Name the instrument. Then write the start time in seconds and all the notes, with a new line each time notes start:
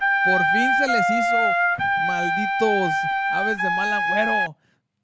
trumpet
0.00 G5
0.87 F5
1.78 G5
3.57 G#5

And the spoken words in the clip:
por fin se les hizo, malditos aves de mal agüero.